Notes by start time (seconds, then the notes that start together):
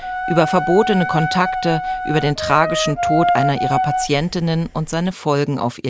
0.00 F#5
2.35 D#5
2.94 F5
3.52 F#5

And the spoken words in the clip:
über verbotene Kontakte, über den tragischen Tod einer ihrer Patientinnen und seine Folgen auf ihr